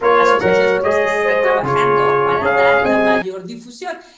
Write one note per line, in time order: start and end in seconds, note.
0.00 0.41 A#3
0.00 0.40 F4
0.00 0.17 A#4
0.00 0.40 C#5
0.20 0.40 C5
0.40 0.83 F#3
0.40 0.80 A#4
0.40 1.21 C#5
0.40 0.81 F#5
0.83 1.62 G#3
0.83 1.43 G#4
0.83 1.64 D#5
1.22 1.63 C5
1.43 1.63 F#4
1.62 2.41 C#3
1.62 2.41 F4
1.62 2.42 G#4
1.62 2.44 C#5
2.41 2.81 C#4
2.41 3.22 G#4
2.41 2.83 C#5
2.41 2.85 F5
2.83 3.22 C4
2.83 3.22 D#5
2.83 3.22 G#5